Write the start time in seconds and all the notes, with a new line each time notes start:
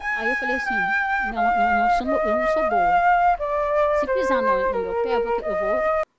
0.00 G#5
0.65 G5
1.35 F5
2.04 D#5
2.69 F5
3.38 D5
4.06 C5
4.73 A#4
5.41 D#5